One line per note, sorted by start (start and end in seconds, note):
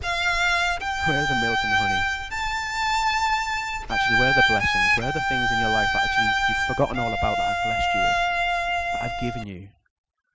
0.02 0.79 F5
0.80 2.30 G5
2.30 3.84 A5
3.89 4.60 G5
4.60 4.98 G#5
5.01 6.93 G5
6.94 9.44 F5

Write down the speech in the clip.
Where are the milk and the honey? Actually, where are the blessings? Where are the things in your life that actually you've forgotten all about that I've blessed you with, that I've given you,